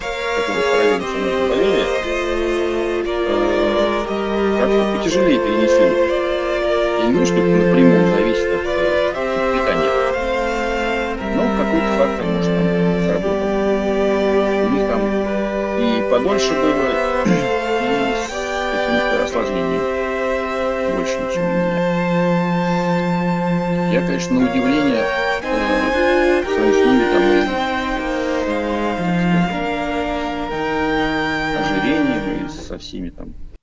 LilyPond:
<<
  \new Staff \with { instrumentName = "violin" } { \time 4/4 \tempo 4 = 59 f''4 dis''2 d''4 | dis''4 c''4 d''4 c''4~ | c''8 d''8 e''4 f''4 e''4 | d''1 |
e''4 f''4 g''4 e''4~ | e''4 a''2. | f''8 g''8 gis''4 g''2 | f''2 g''2 | }
  \new Staff \with { instrumentName = "violin" } { \time 4/4 cis''4 c''2 ais'4~ | ais'4 c''4. ais'8 a'4~ | a'8 b'8 c''2 ais'4 | a'4 g'2 b'4 |
c''2 d''4 c''4~ | c''1 | cis''4 c''4 ais'4 c''4~ | c''4 ais'2. | }
  \new Staff \with { instrumentName = "viola" } { \time 4/4 ais'8 gis'8 g'4 f'2 | g'4 f'2.~ | f'4 g'4 c'2~ | c'4 b2 g'4~ |
g'4 a'4 g'2~ | g'4 f'2.~ | f'8 ais'8 dis'8 f'8 g'8 f'8 dis'4~ | dis'4 d'4 dis'4 d'4 | }
  \new Staff \with { instrumentName = "cello" } { \time 4/4 ais4 c'8 ais8 a4 ais8 gis8 | g4 a4 ais4 f4 | f'4 c'8 ais8 a4 g4 | f4 g2. |
c'8 b8 a4 b4 c'4~ | c'4 f2. | ais4 c'8 d'8 dis'8 d'8 c'8 ais8 | gis8 f8 ais4 dis2 | }
>>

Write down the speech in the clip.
которые параллельно со мной заболели, э, как-то потяжелее перенесли. Я не говорю, что это напрямую зависит от э, типа питания. Но какой-то фактор, может, там сработал. У них там и подольше было, и с какими-то осложнениями больше, чем у меня. Я, конечно, на удивление, э, по сравнению с ними, там и, так скажем, с ожирением и со всеми там,